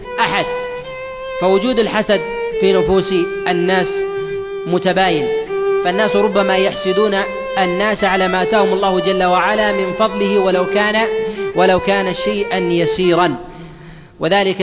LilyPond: \new Staff \with { instrumentName = "violin" } { \time 4/4 \tempo 4 = 143 b'2 c''2~ | c''4 ais'4 a'4 g'4~ | g'1 | a'4 g'4 b'4 c''4 |
d''4 c''2 e''4 | a'4 d''4 c''2 | b'4 g'4 a'4 g'8 a'8 | b'4 c''8 ais'4 a'8 f'4 | }